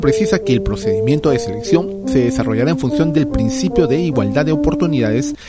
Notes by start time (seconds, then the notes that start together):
0.00 A3
0.41 G3
0.81 A3
1.25 A#3
1.65 G3
2.03 C4
2.88 D4
3.30 C4
3.70 A#3
4.11 C4
4.51 D4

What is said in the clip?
precisa que el procedimiento de selección se desarrollará en función del principio de igualdad de oportunidades,